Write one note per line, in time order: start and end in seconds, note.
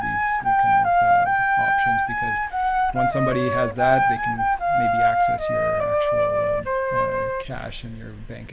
0.00 0.41 G#5
0.44 0.84 G5
0.84 1.25 F5
1.25 2.07 G5
2.07 2.48 G#5
2.50 2.92 F#5
2.94 3.11 F5
3.11 3.31 D#5
3.31 3.72 C#5
3.77 4.15 G5
4.15 4.35 G#5
4.37 4.58 G5
4.59 5.38 F5
5.38 5.79 D#5
5.79 6.62 D5
6.65 7.47 C5